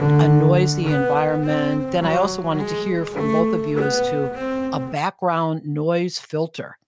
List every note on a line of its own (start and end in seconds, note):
0.00 0.87 D3
0.89 1.44 B3
1.44 2.01 C4
2.01 2.58 F#3
2.58 3.16 G#3
3.19 3.77 A3
3.80 4.35 B3
4.35 4.93 C4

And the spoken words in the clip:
a, noisy environment? Then i also wanted to hear from both of you as to a background noise filter.